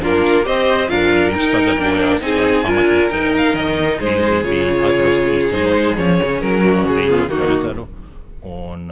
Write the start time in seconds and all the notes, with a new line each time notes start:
0.00 A#3 D4 F4 A#4
0.43 C4 G4 C5 D#5
0.87 D4 F4 A#4 F5
1.30 D#4 G5
1.77 A#3 D4
2.20 C4 D#4 G#4 G#5
2.65 D4 F4 A#4
3.10 D#4 G5
3.37 F5
3.54 D#3 D#5
3.98 G#3 G#4 C5
4.43 C#3 F4 C#5
5.50 D#4 C5
5.57 G#3
5.96 F3 C#4 C#5
6.23 C#3
6.41 F#3 A#4
6.64 F#4
6.84 C#3 G#4
7.07 B3 F4
7.28 D#3 A#3 D#4 F#4